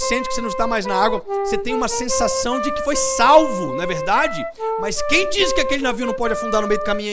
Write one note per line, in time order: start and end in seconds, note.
0.00 0.81 C5
0.82 1.23 B4
1.25 1.66 G4
1.66 1.87 A4
1.87 2.07 A#4
2.07 2.48 C5
2.48 2.90 D5
2.91 4.12 C5
4.12 4.53 E5
4.57 4.94 A4
4.94 5.36 D5
5.38 5.79 C5
5.79 5.99 A#4
5.99 6.20 C5
6.21 7.02 D5